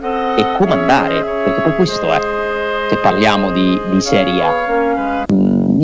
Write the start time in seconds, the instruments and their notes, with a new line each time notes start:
0.00 bassoon C4, clarinet A4, oboe D#5, flute F#5
0.60 bassoon C#4, clarinet G#4, oboe C#5, flute E5
0.93 oboe C5, flute D#5
1.22 bassoon C#3, oboe C#5, flute E5
1.86 bassoon G#3, oboe C5, flute D#5
4.02 bassoon C#4, oboe C#5, flute F5
4.38 bassoon B3
4.65 bassoon A#3, clarinet C#4
4.95 bassoon G#3, oboe B4